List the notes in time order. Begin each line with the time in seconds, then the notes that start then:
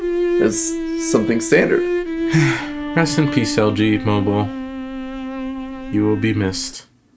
0.00 F4
0.50 E4
1.58 F4
2.05 E4
2.59 D4
3.62 C4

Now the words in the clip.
as something standard. Rest in peace, LG Mobile. You will be missed.